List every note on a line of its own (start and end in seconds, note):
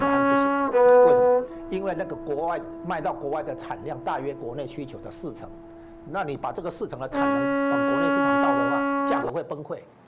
0.00 0.71 C#4
0.71 1.43 B3
1.43 7.12 E4
7.12 9.27 C#4